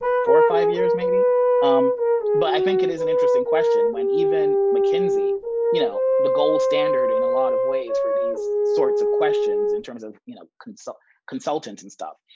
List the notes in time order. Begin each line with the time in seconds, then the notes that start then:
0.01 B4
0.25 A#4
0.50 G#4
0.75 A#4
0.99 B4
1.97 A#4
2.20 G#4
2.45 F#4
2.96 B4
3.45 A#4
3.93 G4
5.42 A#4
5.92 C5
7.86 C#5
8.34 G#4